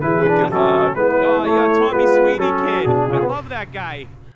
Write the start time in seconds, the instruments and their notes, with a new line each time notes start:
0.00 tuba E3, trombone E4, horn G#4, trumpet B4
0.27 trombone D4
0.46 tuba F#3, trombone C#4, horn F#4, trumpet A4
0.95 tuba G#3, trombone B3, horn E4, trumpet B4
1.43 trombone A3, tuba A3, trumpet C#5
1.89 tuba G#3, trombone B3, horn F4, trumpet B4
2.36 tuba F#3, trombone C#4, horn F#4, trumpet A4
2.83 tuba B2, trombone D4, trumpet G#4
3.07 tuba C#3, trombone C#4, horn F4
3.20 trombone B3